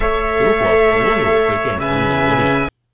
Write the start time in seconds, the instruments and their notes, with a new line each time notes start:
0.00 cello A3, viola A4, trumpet C#5, violin E5
1.78 cello C#3, viola B4, trumpet E5, violin G#5